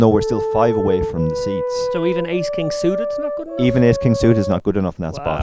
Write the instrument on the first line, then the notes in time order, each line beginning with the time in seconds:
horn
0.00 A4
1.14 B4
2.31 D5
3.48 C#5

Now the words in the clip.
though we're still five away from the seats. So even ace, king suited is not good enough? Even ace, king suited is not good enough in that wow.